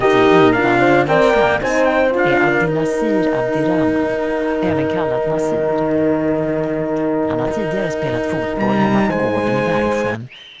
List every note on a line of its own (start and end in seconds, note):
0.00 0.54 D#4
0.00 0.54 G4
0.00 0.79 A#4
0.00 0.52 D#5
0.52 1.07 D4
0.52 1.07 F4
0.52 1.05 F5
0.79 1.06 C5
1.07 1.33 C4
1.07 1.60 A#4
1.07 1.61 D5
1.07 1.61 G5
1.33 1.60 A#3
1.61 2.14 C4
1.61 2.10 D#4
1.61 2.41 C5
1.61 1.85 G#5
1.85 2.12 G5
2.10 2.67 D4
2.10 2.64 F4
2.17 2.70 F5
2.42 9.08 A#4
2.67 5.32 D#4
2.67 10.15 D#4
2.67 8.58 G5
5.32 7.46 D#3
7.50 8.56 D#4
8.56 9.10 G3
8.56 9.10 A#5
9.08 10.15 G#3
9.08 10.15 C5
9.08 10.15 G#5